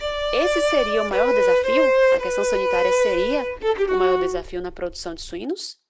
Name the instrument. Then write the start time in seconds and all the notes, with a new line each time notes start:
violin
0.00 D5
1.12 B4
1.63 C5
2.18 B4
3.61 A4
3.78 G4
3.87 F#4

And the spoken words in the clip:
Esse seria o maior desafio? A questão sanitária seria o maior desafio na produção de suínos?